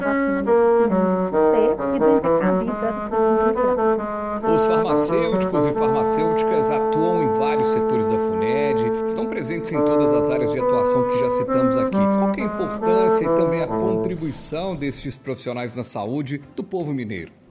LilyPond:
\new Staff \with { instrumentName = "bassoon" } { \time 4/4 \tempo 4 = 136 cis'4 ais4 fis4 dis4 | cis8 dis8 e8 fis8 gis4 a4 | b8 a8 gis4 a4 d8 e8 | fis8 d8 a2.~ |
a1~ | a2 d2 | b2 c'4 g4 | gis4 a4 e4 a,4 | }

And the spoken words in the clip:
vacina de meningite C e do Entecavir 0,5 miligramas. Os farmacêuticos e farmacêuticas atuam em vários setores da FUNED, estão presentes em todas as áreas de atuação que já citamos aqui. Qual é a importância e também a contribuição destes profissionais na saúde do povo mineiro?